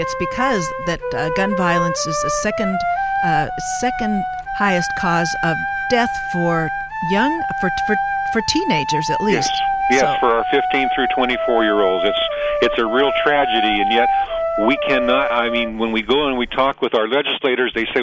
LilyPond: \new Staff \with { instrumentName = "flute" } { \time 4/4 \tempo 4 = 122 c''2 b'4 c''4 | d''4 e''8 f''8 g''4 fis''4~ | fis''4 g''2.~ | g''2 a''4 g''4~ |
g''4 a''2 g''4~ | g''4 fis''2 e''4~ | e''4 d''4 e''4 fis''4 | g''4 e''4 d''2 | }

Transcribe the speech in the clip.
It's because that uh, gun violence is the second uh, second highest cause of death for young for for for teenagers at least. Yes, yes, so. for our 15 through 24 year olds, it's it's a real tragedy, and yet we cannot i mean when we go and we talk with our legislators they say